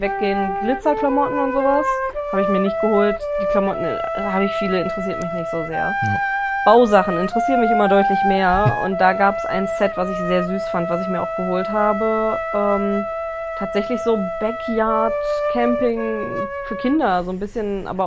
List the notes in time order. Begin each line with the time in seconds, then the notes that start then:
0.02 G4
0.82 A4
1.06 B4
1.59 C5
2.14 D5
2.65 E5
3.19 D5
3.72 E5
5.71 G5
6.76 D#5
7.31 F5
7.83 G5
8.36 G#5
8.89 E5
9.94 D#5
10.46 E5
14.85 D5
15.95 C#5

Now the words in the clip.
weggehen, Glitzerklamotten und sowas. Habe ich mir nicht geholt. Die Klamotten äh, habe ich viele, interessiert mich nicht so sehr. Ja. Bausachen interessieren mich immer deutlich mehr. Und da gab es ein Set, was ich sehr süß fand, was ich mir auch geholt habe. Ähm, tatsächlich so Backyard-Camping für Kinder, so ein bisschen, aber